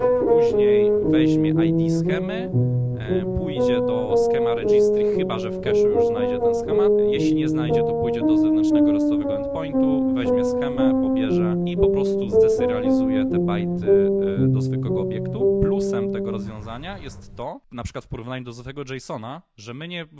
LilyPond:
\new Staff \with { instrumentName = "tuba" } { \time 4/4 \tempo 4 = 117 b8 ais8 gis4 dis4 e4 | fis4 b,4 fis4 b4 | ais4 gis4 fis4 gis8 ais8 | b8 ais8 gis4 dis4 ais4 |
dis'4 d'4 cis'4 c'4 | b4 c'4 f4 g4 | a8 b8 c'4 f4 g4 | c4 fis4 g2 | }